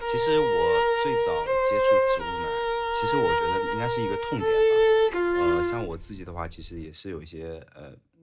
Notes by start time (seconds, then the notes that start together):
0.00 A#4
1.46 C5
2.19 A#4
4.38 A4
5.13 F4